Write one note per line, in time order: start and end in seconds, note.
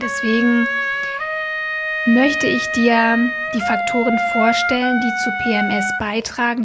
0.00 1.18 C#5
1.18 3.58 D#5
3.59 4.79 F5
4.81 5.99 F#5